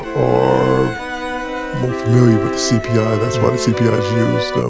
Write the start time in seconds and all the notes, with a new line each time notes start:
0.00 A3 E4 C5 F#5
0.97 B3 D#4 B4
1.42 C4
1.87 E4 G4 E5
2.79 A3 F#4 C5
3.72 B3 B4 D5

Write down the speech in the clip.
are more familiar with the CPI, that's mm-hmm. why the CPI is used uh,